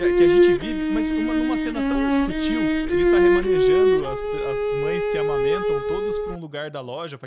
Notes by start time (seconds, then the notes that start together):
0.00 F4
0.61 D#4
1.74 C#4
2.29 D#4
2.88 F4
3.42 F#4
4.04 G#4